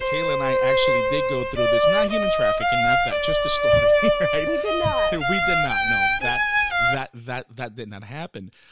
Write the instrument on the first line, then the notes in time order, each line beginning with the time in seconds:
violin
0.00 C5
1.55 D5
2.09 D#5
2.60 F5
3.11 D5
4.64 D#5
5.20 F5
5.68 G5
6.20 G#5
6.71 F5